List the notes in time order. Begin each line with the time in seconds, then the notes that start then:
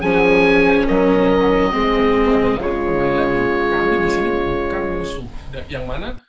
0.00 F3 C#4 G#4 G#5
0.85 F#3 A#4 D#5
1.71 G#3 C4 G#4
2.58 C#3 G#3 F4 C#5